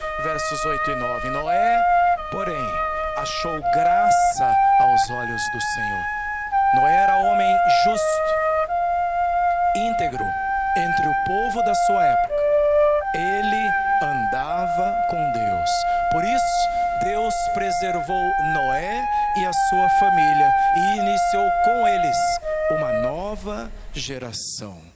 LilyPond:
\new Staff \with { instrumentName = "flute" } { \time 4/4 \tempo 4 = 83 dis''2 f''4 dis''4~ | dis''4 f''4 g''4 gis''4~ | gis''4 g''4 f''4 dis''4 | f''2 g''2 |
f''4 d''4 g''2 | f''1~ | f''4 g''4 gis''4 g''4~ | g''4 f''2 dis''4 | }